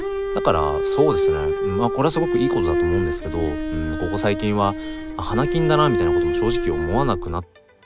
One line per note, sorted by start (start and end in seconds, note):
0.00 2.11 G4
2.13 3.19 F4
3.20 5.29 D#4
5.29 7.39 F4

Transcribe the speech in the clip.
だからそうですねまあこれはすごくいいことだと思うんですけど、うん、ここ最近は花金だなみたいなことも正直思わなくなっ